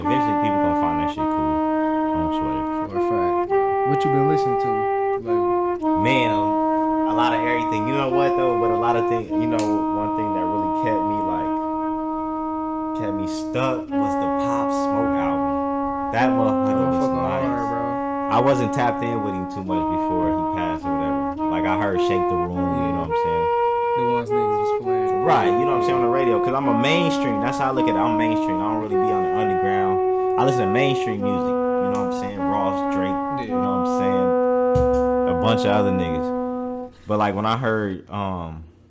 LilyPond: \new Staff \with { instrumentName = "saxophone" } { \time 4/4 \tempo 4 = 52 d'4 dis'4. f'8 g'4~ | g'8 f'8 dis'2 f'4 | dis'1 | cis'2 c'4 cis'4~ |
cis'4 dis'4 cis'8 dis'8 f'8 cis'8 | ais'4 gis'8 fis'8 f'4 cis'4 | dis'4 fis'2 b4 | cis'4 b2. | }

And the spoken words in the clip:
Eventually, people gonna find that shit cool. I don't sweat it, For a fact, bro. What you been listening to lately? man. Um, a lot of everything. You know what though? But a lot of things. You know, one thing that really kept me like kept me stuck was the Pop Smoke album. That motherfucker, That was nice. hard, bro. I wasn't tapped in with him too much before he passed or whatever. Like I heard "Shake the Room," Yeah. you know what I'm saying? The ones niggas was playing. Right, Yeah, you know what I'm saying on the radio because I'm a mainstream. That's how I look at it. I'm mainstream. I don't really be on the underground. I listen to mainstream music. You know what I'm saying? Ross, Drake. Yeah. You know what I'm saying? A bunch of other niggas. But like when I heard um